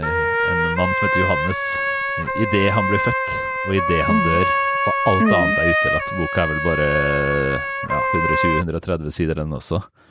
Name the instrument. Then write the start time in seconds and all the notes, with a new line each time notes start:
trumpet
0.02 A#4
0.75 C5
1.48 C#5
2.26 C5
3.75 C#5
5.25 D#5
5.99 C#5
7.89 C5